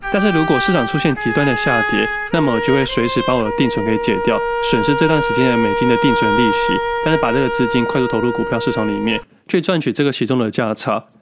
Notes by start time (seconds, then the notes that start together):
0.02 G4
1.15 G#4
2.30 A#4
2.88 C5
3.44 A#4